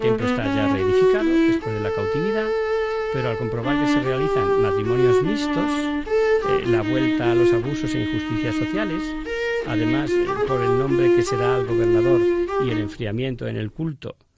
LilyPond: \new Staff \with { instrumentName = "viola" } { \time 4/4 \tempo 4 = 149 a8 b8 cis'4 fis'4 e'4 | a'1~ | a'4 d'4 g'2 | fis'4 d'2 a'4 |
g'8 f'8 dis'4 f'4 dis'4~ | dis'2. ais'4 | dis'4 f'8 g'16 gis'16 g'4 f'4 | g'4 f'2 g'8 dis'8 | }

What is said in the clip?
templo está ya reedificado después de la cautividad, pero al comprobar que se realizan matrimonios mixtos, eh, la vuelta a los abusos e injusticias sociales, además eh, por el nombre que se da al gobernador y el enfriamiento en el culto